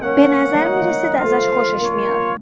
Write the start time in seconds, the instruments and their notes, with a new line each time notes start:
0.00 tuba A#3, trombone C#4, horn C#5, trumpet F#5
0.63 trombone D#4
1.18 tuba A3, trombone F4, horn C5, trumpet F5
1.77 tuba A#3, horn A#4, trumpet C#5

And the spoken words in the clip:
به نظر می‌رسید ازش خوشش میاد.